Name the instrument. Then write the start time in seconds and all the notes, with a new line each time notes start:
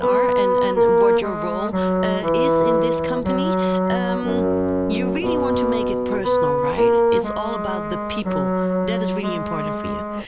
bassoon
0.00 B3
0.75 A#3
1.20 G#3
1.71 F#3
2.21 E3
3.24 F#3
4.22 F#2
5.20 B2
6.23 B3
6.76 A#3
7.22 G#3
8.24 F#3
9.21 G#3